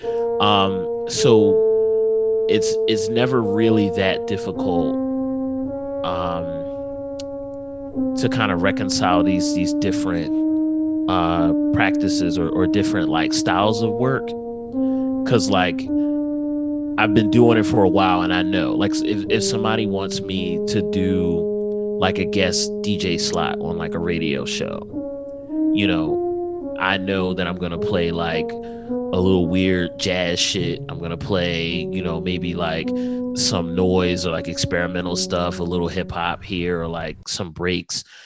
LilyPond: \new Staff \with { instrumentName = "tuba" } { \time 4/4 \tempo 4 = 53 ais4 a2 ais4 | c'4 cis'2 c'4 | d'4 dis'4 d'4 dis'4 | ais4 c'4 d'4 dis'4~ |
dis'4 g4 gis2~ | gis2 cis'8 dis'8 f'8 cis'8 | fis8 gis8 ais8 b8 cis'4 cis4 | fis4 b4 cis'4 fis4 | }